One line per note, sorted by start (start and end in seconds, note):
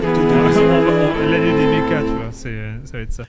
0.00 1.09 E3
0.00 0.56 B3
0.00 2.23 E4
0.00 1.11 G#4
0.56 0.83 C4
0.86 1.13 D4
1.11 2.20 A2
1.11 2.24 C4
1.11 2.22 A4